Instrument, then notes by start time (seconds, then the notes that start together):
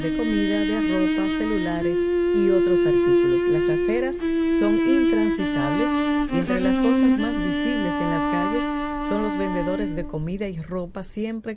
viola
0.00 D#4
1.79 F4
4.20 E4
5.38 D4
6.28 C4
6.47 B3
6.59 C4
7.18 D4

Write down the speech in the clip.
de comida, de ropa, celulares y otros artículos. Las aceras son intransitables y entre las cosas más visibles en las calles son los vendedores de comida y ropa siempre